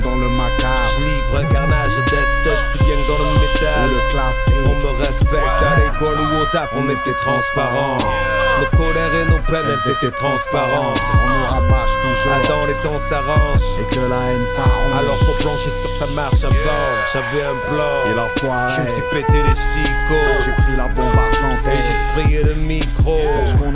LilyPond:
\new Staff \with { instrumentName = "oboe" } { \time 4/4 \tempo 4 = 86 c''2 cis''2 | c''2.~ c''8 cis''8~ | cis''8 dis''4 cis''2 c''8~ | c''8 cis''4 dis''4 cis''8 c''8 cis''8~ |
cis''8 c''2 cis''4 b'8~ | b'2.~ b'8 cis''8~ | cis''4 b'4. fis'8 b'8 a'8 | gis'2 a'4 gis'4 | }